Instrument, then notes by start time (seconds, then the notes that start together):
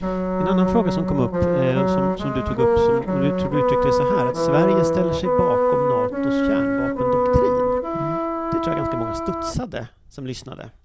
bassoon
0.01 F#3
1.31 F3
1.74 F#3
2.18 G#3
2.57 A#3
3.06 F#3
3.50 B3
4.33 E3
5.22 B3
6.10 C#4
6.95 B3
7.81 E4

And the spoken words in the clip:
En annan fråga som kom upp, eh, som, som du tog upp, som, och du, du uttryckte det så här, att Sverige ställer sig bakom NATOs kärnvapendoktrin. Det tror jag ganska många studsade som lyssnade.